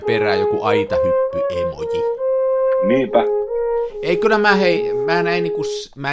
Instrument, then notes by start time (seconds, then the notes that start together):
horn
0.02 G#4
0.64 A#4
0.88 C5
1.30 C#5
1.52 C5
1.77 A#4
2.17 C5
3.06 G#4
3.47 A#4
3.90 G#4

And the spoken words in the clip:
perään joku aitahyppy emoji. Niinpä. Ei kyllä mä hei, mä en, niinku, mä